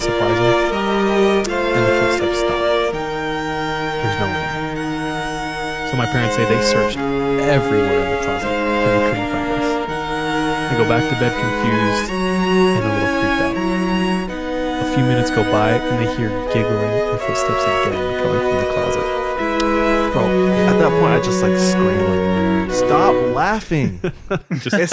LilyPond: <<
  \new Staff \with { instrumentName = "violin" } { \time 4/4 \tempo 4 = 82 d''4 dis''4 f''4 d''4 | g''2~ g''8 fis''4.~ | fis''4. f''2~ f''8~ | f''4. fis''2~ fis''8 |
gis''8 ais''4 gis''4 ais''4 fis''8~ | fis''2~ fis''8 dis''4 e''8~ | e''8 dis''2 e''4 dis''8~ | dis''8 cis''2~ cis''8 b'4 | }
  \new Staff \with { instrumentName = "violin" } { \time 4/4 ais'2 c''4 ais'4~ | ais'1~ | ais'8 c''4 gis'2 c''8~ | c''8 ais'2. b'8~ |
b'8 cis''2. b'8~ | b'2.~ b'8 cis''8~ | cis''8 b'2.~ b'8~ | b'2 ais'4 fis'4 | }
  \new Staff \with { instrumentName = "viola" } { \time 4/4 f'4 g'4 f'2 | dis'1~ | dis'4. cis'2 dis'8~ | dis'8 d'4 dis'2~ dis'8~ |
dis'8 fis'4 e'2 dis'8~ | dis'2~ dis'8 gis'4 fis'8~ | fis'2~ fis'8 e'4 fis'8 | gis'4 fis'4. e'8 dis'4 | }
  \new Staff \with { instrumentName = "cello" } { \time 4/4 ais4 g4 a4 ais4 | dis1~ | dis8 gis4 cis4 cis'4 gis8~ | gis8 ais4 dis2 gis8~ |
gis8 fis4 cis'4 fis4 b8~ | b2.~ b8 ais8~ | ais8 b4 ais4 gis4 fis8~ | fis8 e8 fis4 fis,4 b,4 | }
>>